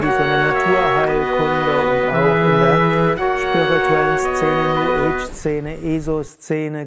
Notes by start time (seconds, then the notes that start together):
0.00 A#3 F#4 C#5 F#5
0.54 E5
1.06 B3 B4 D#5
2.11 E3 G#4 E5
3.15 A#3 F#4 C#5 F#5
4.21 B3 D#5
4.75 B4